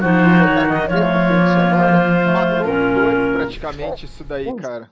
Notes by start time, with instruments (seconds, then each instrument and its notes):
0.00 cello F3, clarinet D#4 C5, oboe F#4
0.44 cello D#3, clarinet C#5
0.69 clarinet D#5
0.87 cello F3, clarinet A3 C#5, oboe F4
1.32 clarinet A#3
1.77 clarinet C5
2.21 clarinet A3
2.61 cello A#2, clarinet C#4 A#4